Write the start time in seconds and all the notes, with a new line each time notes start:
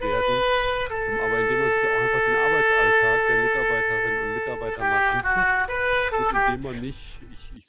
0.00 B4
0.89 A4
4.79 G4
5.23 F#4
5.68 B4
6.11 A4
6.33 G4